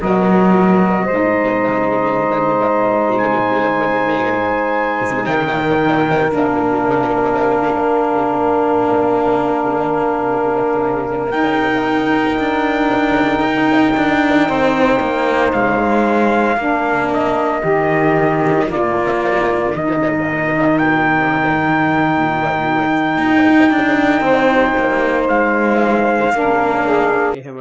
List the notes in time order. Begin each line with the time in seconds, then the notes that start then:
0.00 F#3 F#4 A#4 D#5
1.04 G#3 D#4 C5
3.17 G#5
5.25 D#3 A#4 G5
6.28 A#3 D4 F5
11.29 D#4 G5
12.38 D4
13.39 D#4
13.96 D4
14.48 C4 C5
14.99 A#3
15.52 G#3 F5
16.56 A#3 D4 A#4
17.13 D#5
17.61 D#3 G4
18.68 A#3 F4 D5
19.75 D#3 D#4 D#5
20.78 G5
23.18 D#4
23.70 D4
24.20 C4 C5
24.77 A#3
25.27 G#3 F5
26.32 A#3 D4 A#4
26.83 G#4